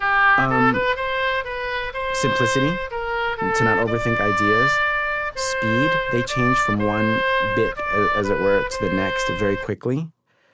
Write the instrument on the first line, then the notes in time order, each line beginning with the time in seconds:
oboe
0.00 G4
0.50 A4
0.73 B4
0.96 C5
1.44 B4
1.93 C5
2.90 A#4
3.37 A4
3.86 D5
5.35 C5
6.28 D5
6.79 C5
7.76 D5
8.23 B4
8.70 C5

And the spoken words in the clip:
Um, simplicity, to not overthink ideas. Speed, they change from one bit, as it were, to the next very quickly.